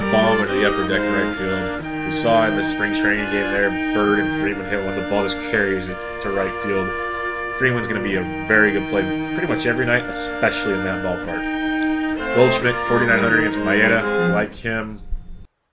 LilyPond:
<<
  \new Staff \with { instrumentName = "oboe" } { \time 4/4 \tempo 4 = 133 d''4 dis''4 f''2 | g''2. gis''4 | g''2 f''2~ | f''4 d''2.~ |
d''2 g''2~ | g''2 f''2~ | f''4 g''2 f''8 dis''8 | d''4 dis''4 c''4 f''4 | }
  \new Staff \with { instrumentName = "violin" } { \time 4/4 ais'8 a'8 g'4 c''4 ais'4~ | ais'1~ | ais'1~ | ais'1~ |
ais'1~ | ais'1~ | ais'2. c''4 | ais'2. gis'4 | }
  \new Staff \with { instrumentName = "cello" } { \time 4/4 g'8 f'8 dis'2 d'4 | dis'2. f'4 | dis'2 d'2~ | d'4 f'2.~ |
f'2 dis'2~ | dis'2 d'2~ | d'4 dis'2 c'4 | f'4 dis'2 c'4 | }
  \new Staff \with { instrumentName = "cello" } { \time 4/4 g4 c'8 ais8 gis4 ais4 | dis2 dis'4 d'4 | dis'4 dis4 ais2~ | ais1~ |
ais4 ais,4 dis2~ | dis2 ais2~ | ais4 dis'2 a4 | ais8 gis8 g8 dis8 gis8 g8 gis8 f8 | }
>>